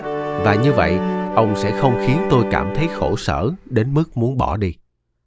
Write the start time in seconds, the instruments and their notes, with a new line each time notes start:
0.00 cello D3, trombone F#4, violin A4, clarinet D5
0.66 cello F#3, trombone D4
1.29 cello G3, violin G4, clarinet B4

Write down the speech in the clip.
Và như vậy, ông sẽ không khiến tôi cảm thấy khổ sở đến mức muốn bỏ đi.